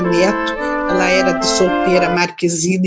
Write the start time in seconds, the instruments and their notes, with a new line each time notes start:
0.00 bassoon A3, clarinet E4, oboe A4, flute C5
0.55 bassoon B3, clarinet D4, flute D5
0.86 oboe G4
1.10 bassoon C4, clarinet C4, flute E5
1.38 bassoon A3, oboe C5
1.64 bassoon D4, clarinet F4, flute F5
1.90 bassoon D3, oboe B4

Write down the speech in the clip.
Neto, ela era de solteira marquesina